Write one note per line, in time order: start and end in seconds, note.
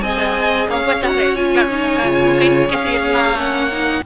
0.00 0.68 C4
0.00 1.02 G#4
0.00 0.69 D#5
0.00 0.67 G#5
0.69 2.02 C#4
0.69 4.02 C#5
0.69 1.03 F5
1.02 1.35 F#4
1.02 1.35 F#5
1.35 1.68 F4
1.35 2.69 G#5
1.69 2.02 D#4
2.02 2.69 C#3
2.02 2.68 F4
2.68 3.33 C#4
2.68 3.34 G#4
2.68 3.38 F5
3.33 4.00 A#3
3.33 3.70 C#4
3.33 4.02 F#5
3.71 4.02 D#4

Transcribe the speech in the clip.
o sea, rompe estas reglas. Claro, nunca, nunca hay que seguir nada